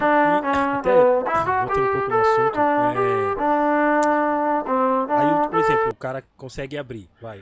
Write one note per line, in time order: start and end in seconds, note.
0.00 0.42 D4
0.42 0.83 C#4
0.83 1.25 B3
1.27 1.46 E4
1.46 1.67 F#4
1.69 2.10 G4
2.10 2.52 A4
2.53 2.94 D4
2.94 3.36 G4
3.38 4.65 D4
4.66 5.07 C4
5.07 5.50 D4
5.52 5.91 A4